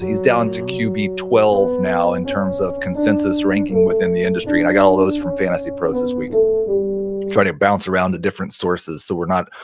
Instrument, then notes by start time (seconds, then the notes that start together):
tuba
0.00 F#3
1.50 B3
2.24 C#4
2.95 D4
3.71 A3
4.46 D4
5.20 C#4
5.92 B3
6.31 A3
6.66 G3